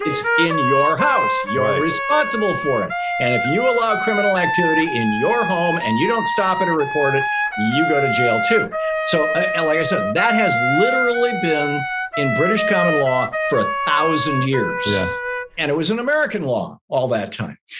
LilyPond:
\new Staff \with { instrumentName = "trumpet" } { \time 4/4 \tempo 4 = 124 gis'8 ais'8 cis''4 c''4 cis''4~ | cis''2 f''2 | fis''4 a''4 gis''2 | ais''2 gis''4. fis''8 |
f''2 dis''2~ | dis''4 f''2 fis''4~ | fis''4 e''4 dis''4 e''8 dis''8 | cis''2 b'2 | }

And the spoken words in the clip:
it's in your house. You're right. responsible for it. And if you allow criminal activity in your home and you don't stop it or report it, you go to jail too. So, uh, like I said, that has literally been in British common law for a thousand years. Yeah. And it was an American law all that time.